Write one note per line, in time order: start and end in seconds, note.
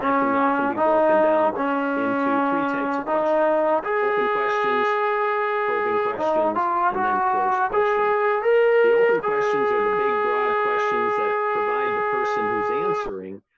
0.00 0.76 C#4
0.76 1.53 D#4
1.56 3.06 C#4
3.06 3.83 D#4
3.83 6.14 G#4
6.17 6.55 D#4
6.55 6.93 F4
6.93 7.70 F#4
7.72 8.42 G#4
8.42 9.19 A#4
9.22 13.07 G#4